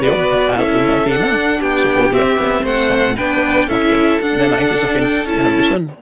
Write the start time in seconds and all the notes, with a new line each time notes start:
0.00 B3 F#4 B4 D5
0.55 C#4 E4 A4 E5
1.07 D4 F#5
1.59 B3 G4 G5
2.12 C4 E5
2.36 B3
2.62 A3 C5 F#5
3.16 B3 D4 B4 G5
3.66 C#4 E4 A4 E5
4.20 D4 F#5
5.00 G5
5.24 C#4 E4 A5